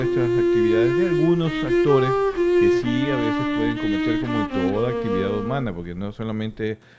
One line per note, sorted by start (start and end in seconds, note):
0.00 1.41 F4
1.46 1.68 D#4
1.68 1.87 F4
1.87 2.34 G4
2.36 2.83 F4
2.84 3.75 D4
3.75 4.22 D#4
4.26 4.49 D4
4.49 4.73 C4
4.73 5.67 A#3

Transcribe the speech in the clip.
estas actividades de algunos actores que sí. a veces pueden cometer como en toda actividad humana, porque no solamente